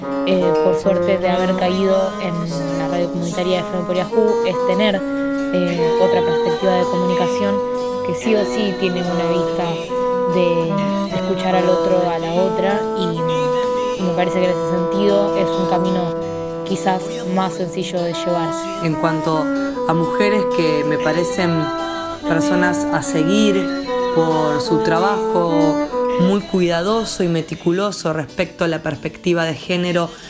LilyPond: \new Staff \with { instrumentName = "bassoon" } { \time 4/4 \tempo 4 = 73 cis8 dis8 f8 fis8 gis4 cis4 | gis4 ais8 b8 cis'4 ais4 | b2 b,4 e4 | b4 g8 fis8 e4 a4 |
b4 e2.~ | e2 e'4 dis'8 cis'8 | b2 e'4 d'4 | cis'4 b4 a4 d'8 b8 | }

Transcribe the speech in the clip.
eh, por suerte de haber caído en la radio comunitaria de FM por es tener eh, otra perspectiva de comunicación que sí o sí tiene una vista de, escuchar al otro, a la otra y me parece que en ese sentido es un camino quizás más sencillo de llevar. En cuanto a mujeres que me parecen personas a seguir por su trabajo muy cuidadoso y meticuloso respecto a la perspectiva de género